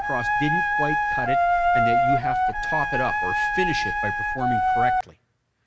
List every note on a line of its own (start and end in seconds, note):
0.00 1.25 G#5
1.25 2.19 F5
2.20 2.51 F#5
2.52 4.38 G#5
4.38 5.01 F#5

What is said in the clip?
cross didn't quite cut it and that you have to top it up or finish it by performing correctly.